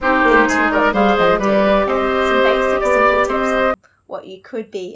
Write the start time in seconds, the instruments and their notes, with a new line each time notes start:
0.00 bassoon C4, clarinet D#4, oboe G4, flute C5
0.23 bassoon A#3
0.48 bassoon G#3, oboe G#4
0.69 oboe A#4, flute D5
0.92 bassoon G3, clarinet G#4, oboe C5, flute F5
1.16 bassoon F3, flute D#5
1.39 bassoon G3, clarinet G4, oboe B4, flute D5
1.85 bassoon C4, oboe C5, flute D#5
2.80 bassoon B3, oboe D5, flute D5
3.27 bassoon C4, oboe C5, flute D#5